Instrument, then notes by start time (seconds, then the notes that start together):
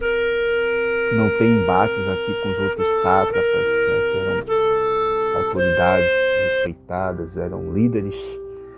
clarinet
0.01 A#4
2.77 A4
3.31 A#4
4.47 A4
5.56 C5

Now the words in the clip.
não tem embates aqui com os outros sátrapas, né, que eram autoridades respeitadas, eram líderes.